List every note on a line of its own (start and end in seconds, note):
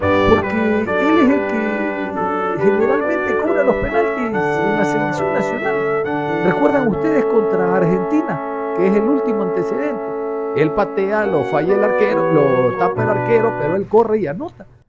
0.00 0.43 G2
0.00 0.33 B3
0.00 0.86 G4
0.00 0.42 D5
0.33 0.43 A3
0.42 0.86 G3
0.42 0.85 B4
0.86 1.28 F#3
0.86 3.88 D4
0.86 1.29 A4
0.86 1.28 D5
1.28 2.14 G3
1.28 2.16 G4
1.28 2.14 B4
2.15 2.58 F#3
2.15 2.58 A4
2.58 2.80 G3
2.58 3.01 G4
2.58 2.79 B4
2.79 3.03 A3
2.79 3.00 C#5
3.00 3.24 B3
3.00 3.45 F#4
3.00 3.43 D5
3.25 3.45 A3
3.45 3.88 G3
3.45 3.88 B4
3.45 4.32 E5
3.88 4.31 A3
3.88 4.31 C#4
3.88 4.96 A4
4.31 4.52 D3
4.31 5.61 D4
4.31 5.18 F#5
4.53 4.73 E3
4.73 5.17 D3
4.97 5.08 B4
5.09 5.57 B4
5.09 5.14 C#5
5.17 5.60 G3
5.17 6.04 E5
5.58 6.04 A3
5.58 6.04 C#4
5.58 11.19 A4
6.04 6.26 D3
6.04 6.89 D4
6.04 6.90 F#5
6.27 6.46 E3
6.46 6.68 F#3
6.70 6.89 D3
6.89 11.21 A3
6.89 11.64 C#4
6.89 11.22 E5
11.22 11.66 A#3
11.22 12.09 F#4
11.22 11.65 F#5
11.65 12.73 B3
11.65 12.08 B3
11.65 12.11 D5
12.08 12.50 E3
12.08 12.53 G4
12.08 12.96 C#5
12.50 12.93 F#3
12.50 13.82 F#4
12.73 12.94 A#3
12.94 13.82 B2
12.94 13.81 D4
12.94 13.82 B4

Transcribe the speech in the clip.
porque él es el que generalmente cobra los penaltis en la selección nacional. ¿Recuerdan ustedes contra Argentina? que es el último antecedente. Él patea, lo falla el arquero, lo tapa el arquero, pero él corre y anota.